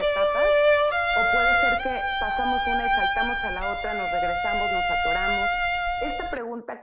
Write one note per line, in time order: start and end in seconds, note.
0.00 0.91 D5
0.91 1.79 F5
1.79 3.60 G5
3.61 6.34 F5